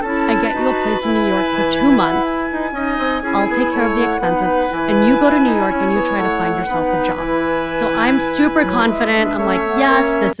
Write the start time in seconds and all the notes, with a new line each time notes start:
0.00 C#4 E4 A4 A5
0.49 D#4 F#4 B4
1.01 E4 G#5
1.51 E3
1.99 E4 F#5
2.24 G#5
2.52 D#4
2.72 C#4 D#4 D#5
2.98 C4
3.21 C#4 E4 G#4
3.48 B3
3.71 A3 C#5
3.97 F#5
4.18 B3 D#4 B4
4.69 E3 E4 G#5
5.20 E4
5.43 D#4
5.68 C#4 C#5
5.92 B3
6.16 A3 F#5
6.66 B3 D#4 B4
7.14 E3 E4 G#5
8.62 F#3
8.86 G#3 E5
9.15 D4
9.36 A3 C#4 C#5
9.65 B3
9.86 A#3 C#4